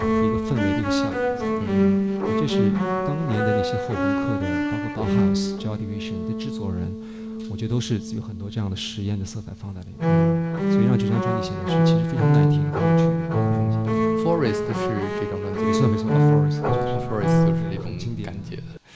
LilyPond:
\new Staff \with { instrumentName = "double bass" } { \time 4/4 \tempo 4 = 108 a4 d'8 cis'8 b8 a8 g4 | a8 g8 fis4 b4 cis'4 | d'4 g4 a2~ | a1~ |
a2 e4 g4 | fis4 e4 d4 e4 | a,4 a4 gis8 fis8 gis4 | a4 d4 b,4 e4 | }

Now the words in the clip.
一个氛围的一个效果在里面。嗯这是当年的那些后朋克的，包括 Bauhaus、Joy Division 的制作人，我觉得都是有很多这样的实验的色彩放在里面。嗯所以让这张专辑显得是其实非常耐听、很有趣的一张专辑。，Forest 是这张专辑里没错没错，A Forest 就是。A Forest 就是对这种感觉的。